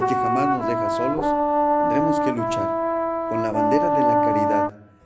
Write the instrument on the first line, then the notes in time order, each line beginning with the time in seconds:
trombone
0.00 F#4
0.59 E4
1.20 D4
2.36 E4
3.52 D4